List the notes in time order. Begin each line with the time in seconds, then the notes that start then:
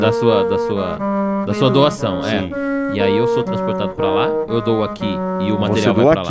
0.00 A#3
0.74 G#3
0.98 G3
1.47 G#3
1.97 C#3
2.50 C#4
2.97 A#3
3.45 F#3
3.96 D#3
4.47 G#3
4.99 F#3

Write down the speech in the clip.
da sua, da sua, da sua Medula. doação. É. Sim. E aí eu sou transportado para lá, eu dou aqui e o Você material doa vai para lá.